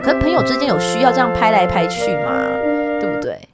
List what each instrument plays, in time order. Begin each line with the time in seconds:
0.00 tuba C4, trombone G4, horn C5, trumpet E5
0.67 tuba F3, trombone A4, trumpet F5
1.95 tuba A#3, trombone A#4, horn D5
2.27 tuba C4
2.62 tuba D4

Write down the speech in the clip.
可是朋友之间有需要这样拍来拍去嘛，对不对？